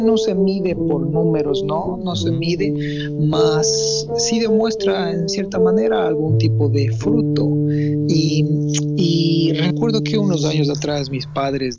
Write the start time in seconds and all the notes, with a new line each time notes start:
0.00 A3
0.34 G3
0.76 E3
1.12 A3
1.46 G3
1.85 F#3
2.20 E3
2.56 D3
3.33 A3
4.08 A#3
4.45 A3
4.78 G3
5.55 A3
6.27 A2
7.02 D3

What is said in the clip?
no se mide por números, no, no se mide, más sí demuestra en cierta manera algún tipo de fruto. Y, y, recuerdo que unos años atrás mis padres